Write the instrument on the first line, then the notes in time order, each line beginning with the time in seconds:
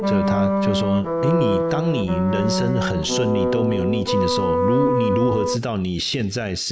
bassoon
0.00 G3
1.02 E3
2.06 F#3
3.06 B2
4.04 B3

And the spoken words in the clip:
就他就说，哎，你当你人生很顺利都没有逆境的时候，如你如何知道你现在是？